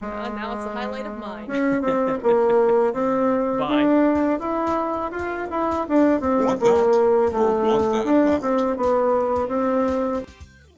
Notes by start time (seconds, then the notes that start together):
0.01 G#3
1.47 C#4
1.81 C4
2.22 A#3
2.93 C4
3.68 D4
4.39 E4
5.11 F4
5.50 E4
5.88 D4
6.20 C4
6.60 A#3
7.31 A3
8.04 D4
8.41 C4
8.76 B3
9.48 C4